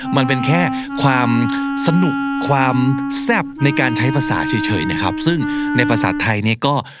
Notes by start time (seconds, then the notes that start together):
0.00 C4
0.85 C#4
3.55 D#4
5.36 D4